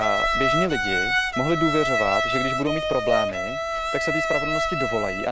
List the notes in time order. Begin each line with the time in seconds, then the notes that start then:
0.00 E5
0.69 F#5
1.32 E5
2.66 D#5
3.33 E5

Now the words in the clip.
běžní lidi mohli důvěřovat, že když budou mít problémy, tak se té spravedlnosti dovolají a